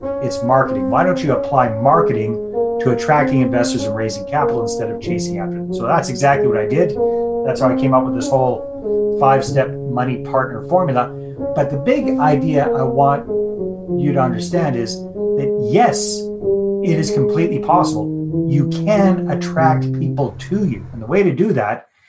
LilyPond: \new Staff \with { instrumentName = "tuba" } { \time 4/4 \tempo 4 = 95 cis'4 c'4 cis'4 gis4 | ais4 c'4 cis'4 ais4 | f4 fis4 gis4 ais4 | c'4 cis'4 gis4 cis4~ |
cis2 cis'4 c'4 | ais4 gis8 fis8 f4 fis4 | gis2 g4 gis4 | dis4 e4 f4 c4 | }